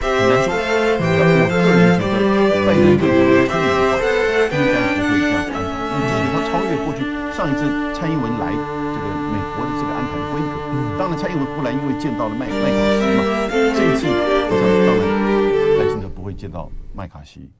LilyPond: <<
  \new Staff \with { instrumentName = "violin" } { \time 4/4 \tempo 4 = 120 e''4 f''4 g''4 f''4 | d''2 c''4 e''4 | fis''4 g''4 fis''4 e''4~ | e''2 fis''2~ |
fis''1~ | fis''1~ | fis''4 d''4 e''4 f''8 e''8 | d''4 c''4 ais'4 a'4 | }
  \new Staff \with { instrumentName = "violin" } { \time 4/4 c''1~ | c''4 b'4 g'4 c''4~ | c''4 b'4 a'2~ | a'1~ |
a'1~ | a'1~ | a'4 ais'2 a'8 g'8 | f'8 g'8 a'4. g'4 fis'8 | }
  \new Staff \with { instrumentName = "viola" } { \time 4/4 g'4 a'4 g'4 a'4 | g'4. f'8 e'4 g'4 | a'4 d'2 cis'4~ | cis'2 d'2~ |
d'1~ | d'1~ | d'2 c'8 ais8 c'4 | d'1 | }
  \new Staff \with { instrumentName = "cello" } { \time 4/4 c'4 a4 e4 f4 | g4 g,4 c4 c'4 | b8 a8 b8 cis'8 d'4 a4~ | a2 d'2 |
d1~ | d1~ | d4 g2 a4 | ais4 fis4 g4 d4 | }
>>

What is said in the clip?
很难说。嗯，但我个人觉得，拜登政府如果聪明的话，应该不会这样子安排。因为第一个，他超越过去上一次蔡英文来这个美国的这个安排的规格。嗯，当然，蔡英文后来因为见到了麦麦卡锡嘛，这一次我想，当然赖清德不会见到麦卡锡。